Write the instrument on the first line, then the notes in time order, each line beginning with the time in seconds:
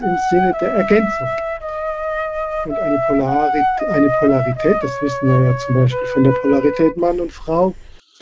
flute
0.00 F#5
0.52 E5
1.60 D#5
2.69 E5
3.25 F#5
3.78 D#5
4.28 E5
4.56 D#5
4.81 C#5
5.90 B4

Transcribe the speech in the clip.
im Sinne der Ergänzung. Und eine, Polarit, eine Polarität, das wissen wir ja zum Beispiel von der Polarität Mann und Frau,